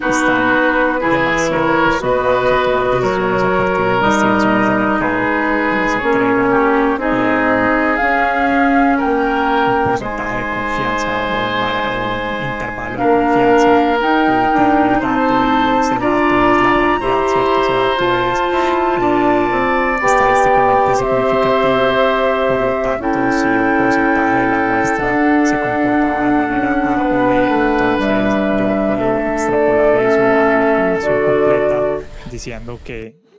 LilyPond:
<<
  \new Staff \with { instrumentName = "flute" } { \time 4/4 \tempo 4 = 60 b'4. cis''8 dis''4 cis''4 | dis''4 b'4 cis''4 dis''4 | f''4 g''4 gis''2~ | gis''4 f''4 g''4 a''4 |
ais''2 a''2 | g''4 e''2 g''4~ | g''4 fis''2. | e''4. d''8 e''4 d''4 | }
  \new Staff \with { instrumentName = "oboe" } { \time 4/4 fis'4 gis'8 ais'8 b'4 ais'4~ | ais'4 gis'4. g'8 gis'4~ | gis'4 ais'4 c''2~ | c''4 ais'2 c''4 |
d''4 c''2 d''4~ | d''4 c''2 a'4~ | a'2. b'4~ | b'4 a'2. | }
  \new Staff \with { instrumentName = "clarinet" } { \time 4/4 dis'4 e'4 fis'2 | dis'2 cis'4 dis'4 | cis'2 dis'2~ | dis'4 d'4 dis'2 |
f'4 g'4 f'2 | g'2. e'4~ | e'4 d'2.~ | d'2 cis'4 fis'4 | }
  \new Staff \with { instrumentName = "bassoon" } { \time 4/4 b4 e4 b4 fis4 | g4 gis4 ais4 c'4 | cis'4 ais4 gis2~ | gis4 ais4 dis'8 d'8 c'4 |
d'4 e'4 f'8 e'8 d'8 c'8 | b4 c'2 cis'4~ | cis'4 d'4. cis'8 b8 a8 | g4 a2 d4 | }
>>